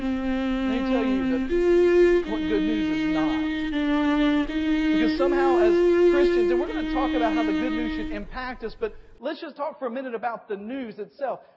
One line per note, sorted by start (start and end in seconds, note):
0.00 1.48 C4
1.49 2.23 F4
2.24 3.72 D#4
3.72 4.46 D4
4.48 5.17 D#4
5.17 6.65 F4
6.68 8.16 D#4